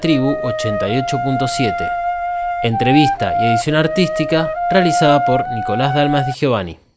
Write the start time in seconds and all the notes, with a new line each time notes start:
0.00 D#5
0.87 F5
2.71 G5
3.17 F5
3.65 D#5
4.54 F5
5.43 F#5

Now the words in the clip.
Tribu 88.7. Entrevista y edición artística realizada por Nicolás Dalmas Di Giovanni.